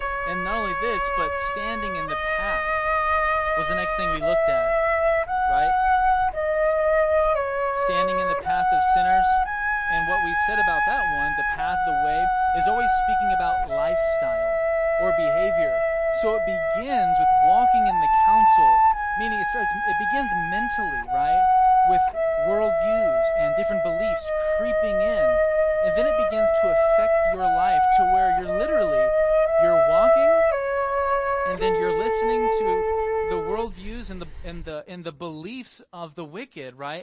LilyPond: \new Staff \with { instrumentName = "flute" } { \time 4/4 \tempo 4 = 57 cis''2 dis''2 | e''4 fis''4 dis''4 cis''4 | fis''4 gis''2 fis''4~ | fis''4 e''2. |
fis''4 a''4 gis''2 | fis''4 e''2 dis''4~ | dis''4 e''4 fis''4 dis''4 | e''4 cis''4 a'2 | }